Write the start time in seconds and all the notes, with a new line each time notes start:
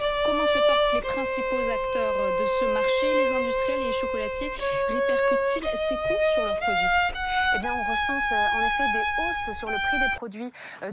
0.00 D5
1.02 C5
4.59 C#5
5.62 D#5
6.61 F5
7.14 F#5
7.63 G#5
9.66 G5